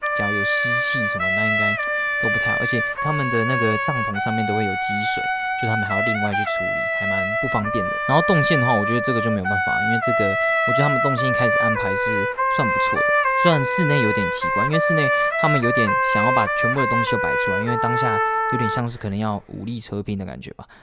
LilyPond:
\new Staff \with { instrumentName = "trumpet" } { \time 4/4 \tempo 4 = 102 d''2 e''4 d''4~ | d''4 cis''2 fis''4~ | fis''2 e''8 fis''16 g''16 e''4~ | e''4 d''2. |
fis''4 e''2 d''4 | b'4 c''4 d''8 c''8 b'4~ | b'8 c''8 d''4 e''8 d''8 c''4 | d''8 c''8 b'4 a'2 | }